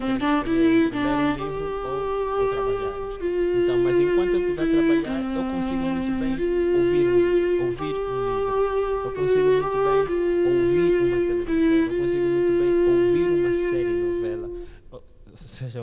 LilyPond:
\new Staff \with { instrumentName = "viola" } { \time 4/4 \tempo 4 = 131 c'8 d'8 e'4 d'4 g'4~ | g'2. f'4~ | f'2 e'4 c'4~ | c'2 f'2~ |
f'4 g'2. | fis'4 g'4 f'2~ | f'4 e'4 f'2~ | f'1 | }